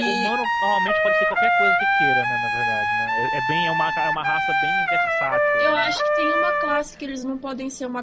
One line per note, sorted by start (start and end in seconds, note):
0.00 0.44 G#5
0.44 0.87 A#5
0.87 1.32 D#5
1.35 1.79 F5
1.79 2.23 G5
2.23 3.07 G#5
3.07 4.17 A5
4.22 4.87 G5
4.87 5.06 F5
5.06 5.28 E5
5.30 5.75 D5
5.75 5.84 E5
5.84 5.95 F5
5.98 6.86 D5